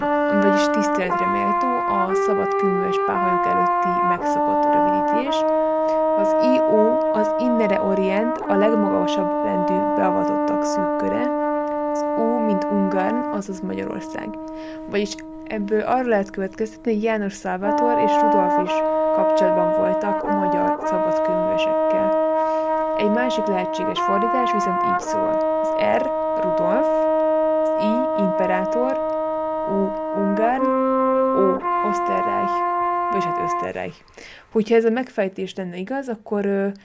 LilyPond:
\new Staff \with { instrumentName = "trombone" } { \time 4/4 \tempo 4 = 57 d'4 f'4 g'4 f'4 | d'4 dis'2. | d'1~ | d'8. dis'2.~ dis'16~ |
dis'8. d'4 dis'4. d'8 dis'16~ | dis'2~ dis'8. f'4 dis'16~ | dis'1~ | dis'4 c'4 f'2 | }